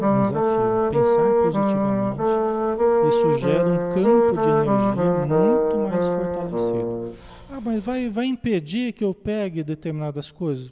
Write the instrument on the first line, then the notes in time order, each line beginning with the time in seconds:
bassoon
0.00 G3
0.33 A3
0.92 A#3
1.52 G3
2.17 A3
2.77 A#3
3.41 F3
4.02 A#3
4.35 A3
4.64 G3
4.95 F3
5.27 D#3
5.89 F3
6.49 A#2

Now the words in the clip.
É um desafio. Pensar positivamente, isso gera um campo de energia muito mais fortalecido. Ah, mas vai, vai impedir que eu pegue determinadas coisas?